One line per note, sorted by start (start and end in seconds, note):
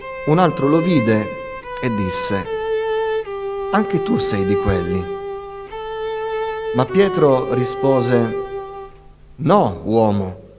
0.00 1.62 C5
1.63 2.44 B4
2.44 3.24 A4
3.24 5.68 G4
5.70 6.88 A4
6.88 7.29 F#4
7.29 8.91 G4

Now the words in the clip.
un altro lo vide e disse, Anche tu sei di quelli. Ma Pietro rispose, No, uomo,